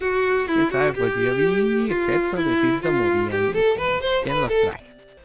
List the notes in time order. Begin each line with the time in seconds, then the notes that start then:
0.00 F#4
0.47 E4
0.71 F#4
0.94 G4
1.89 F4
2.36 E4
2.82 F4
3.31 G4
3.54 A4
3.77 B4
4.01 C5
4.28 B4
4.48 A4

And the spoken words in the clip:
Pues quién sabe, porque yo vi sets donde sí se movían y como que sí tienen los trajes.